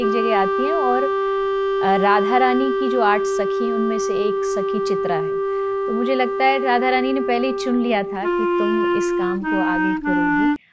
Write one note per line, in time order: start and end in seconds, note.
0.00 8.20 G4
8.21 9.39 F4
9.40 9.98 D#4
10.01 10.56 D4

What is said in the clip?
एक जगह आती है और राधा रानी की जो आठ सखी हैं उनमें से एक सखी चित्रा है। तो मुझे लगता है राधा रानी ने पहले ही चुन लिया था कि तुम इस काम को आगे करोगी